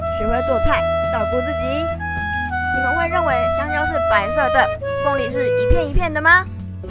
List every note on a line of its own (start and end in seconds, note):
0.00 1.96 E5
1.98 2.50 G#5
2.50 3.06 F#5
3.09 3.65 E5
3.66 3.93 F#5
3.93 4.20 E5
4.20 4.76 D#5
4.80 5.32 C#5
5.32 5.88 B4